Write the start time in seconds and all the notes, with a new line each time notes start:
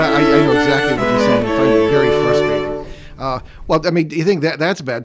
0.00 C#4 A4 E5
0.06 E4
0.50 D4 F#5
0.97 G#3 B3 B4 E5
1.19 D5
1.41 A3 E4 A4 C#5
1.90 D3 F#4 D5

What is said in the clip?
I, I know exactly what you're saying and find it very frustrating. Uh, well, I mean, do you think that that's bad?